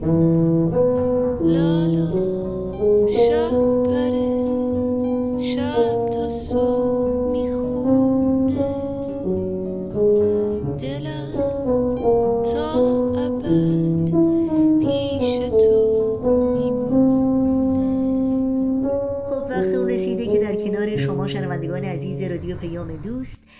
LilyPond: \new Staff \with { instrumentName = "tuba" } { \time 4/4 \tempo 4 = 86 e4 b4 e4 fis4 | gis8 ais8 b2.~ | b16 ais4 b2 c'8.~ | c'16 cis'4 fis4 gis4 cis8.~ |
cis16 cis'8 b8 ais4 b4 e8.~ | e16 e'8 dis'8 cis'8 b8 a4 b8.~ | b16 c'2~ c'8. cis'4 | fis4 gis4 cis2 | }